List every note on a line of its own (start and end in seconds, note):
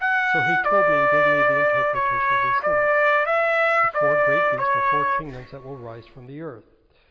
0.00 0.64 F#5
0.64 1.94 D5
1.94 2.60 C#5
2.63 3.25 D5
3.25 3.91 E5
3.94 4.58 D5
4.58 5.24 C#5